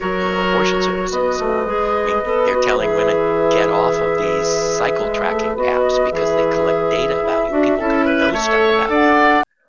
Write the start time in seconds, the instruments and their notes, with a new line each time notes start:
0.00 bassoon F#3, clarinet F#4, oboe A#4, flute C#5
1.09 bassoon B3, oboe B4, flute D#5
1.39 bassoon A3
1.65 bassoon G#3, clarinet G#4
2.23 bassoon B3, clarinet A4
2.51 clarinet F#4
2.78 bassoon E3, clarinet G#4, flute E5
4.99 bassoon G#3
5.27 bassoon A3
5.55 bassoon B3, clarinet F#4, flute D#5
6.11 bassoon E3, clarinet G#4, flute E5
7.22 bassoon E4
7.50 bassoon D4, clarinet F#4
7.79 bassoon C#4, clarinet E4, oboe A4
8.05 oboe B4
8.31 bassoon A3, clarinet A4, oboe C#5
8.88 bassoon D4, oboe D5, flute F#5